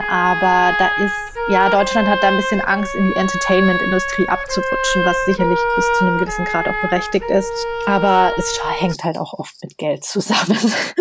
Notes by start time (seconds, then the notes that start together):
0.00 G#4
1.35 A#4
1.77 C5
2.68 C#5
4.48 C5
5.38 A#4
6.26 G#4
7.20 A#4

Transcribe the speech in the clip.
Aber da ist, ja, Deutschland hat da ein bisschen Angst, in die Entertainment-Industrie abzurutschen, was sicherlich bis zu einem gewissen Grad auch berechtigt ist. Aber es hängt halt auch oft mit Geld zusammen.